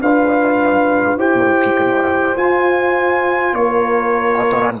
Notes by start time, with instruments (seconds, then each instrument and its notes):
0.00 tuba D4, trombone F4, horn B4, trumpet F5
1.16 tuba E4, trombone G4, horn C5, trumpet G5
2.36 tuba F4, trombone F4, trumpet G#5
3.52 tuba A#3, horn A#4, trumpet C#5